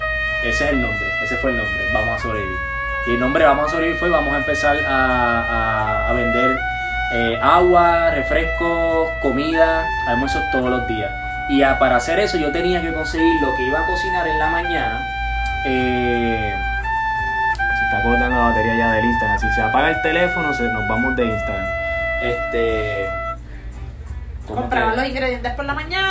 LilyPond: \new Staff \with { instrumentName = "trumpet" } { \time 4/4 \tempo 4 = 82 dis''4 e''4 dis''4 cis''4~ | cis''4 dis''2. | e''4 fis''4 e''2~ | e''4 a''4 g''8 fis''4.~ |
fis''2 a''2 | g''2. a''4 | g''4 a''4. g''8 fis''4~ | fis''4 e''2. | }